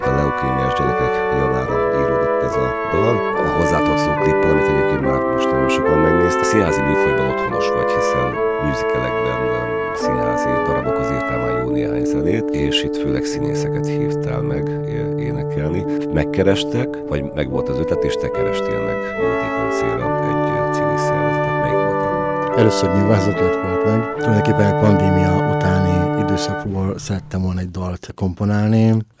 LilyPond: <<
  \new Staff \with { instrumentName = "trumpet" } { \time 4/4 \tempo 4 = 72 d''2. cis''4 | d''4 b'4 g'4 a'4 | b'8. c''16 d''4 cis''2 | d''4 e''4 fis''2~ |
fis''1~ | fis''2 e''2 | d''2. e''4~ | e''4 fis''2. | }
  \new Staff \with { instrumentName = "horn" } { \time 4/4 b'4 a'4 b'4 a'4~ | a'4 g'4 e'4 fis'4 | g'4 b'4 a'2~ | a'8 gis'8 a'2.~ |
a'1~ | a'4 b'2 a'8 g'8 | fis'2 b'2 | a'1 | }
  \new Staff \with { instrumentName = "trombone" } { \time 4/4 fis'2 e'2 | d'2 c'2 | d'8 e'8 f'4 e'2 | d'4 cis'4 d'2~ |
d'1~ | d'2. cis'4 | d'1 | cis'4 d'2. | }
  \new Staff \with { instrumentName = "tuba" } { \time 4/4 b4 fis4 gis4 a8 g8 | fis8 d8 g4 c'4 a4 | g4 gis4 a2 | b4 a4 d'2 |
d2. d'4~ | d'8 cis'8 b8 a8 g4 a4 | d2 g8 fis8 g8 e8 | a4 d2. | }
>>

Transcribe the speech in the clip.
A leukémiás gyerekek javára íródott ez a dal. A hozzátartozó klippel, amit egyébként már most nagyon sokan megnézte. A színházi műfajban otthonos vagy, hiszen musicalekben, színházi darabokhoz írtál már jó néhány zenét, és itt főleg színészeket hívtál meg énekelni. Megkerestek, vagy meg volt az ötlet, és te kerestél meg jótékony célra egy civil szervezetet. Melyik volt előbb? Először nyilván az ötlet volt meg. Tulajdonképpen egy pandémia utáni időszakból szerettem volna egy dalt komponálni.